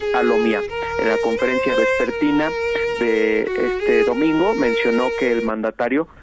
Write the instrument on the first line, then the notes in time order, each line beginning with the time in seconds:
violin
0.00 G#4
0.69 A#4
1.37 C5
2.06 A#4
3.45 F#4
3.79 G#4
4.11 A#4